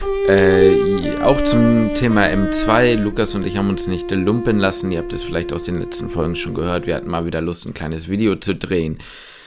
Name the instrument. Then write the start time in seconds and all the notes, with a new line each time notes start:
viola
0.01 G4
1.02 D4
2.09 D#4
3.11 F4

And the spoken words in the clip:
äh, auch zum Thema M2. Lukas und ich haben uns nicht lumpen lassen. Ihr habt es vielleicht aus den letzten Folgen schon gehört. Wir hatten mal wieder Lust, ein kleines Video zu drehen.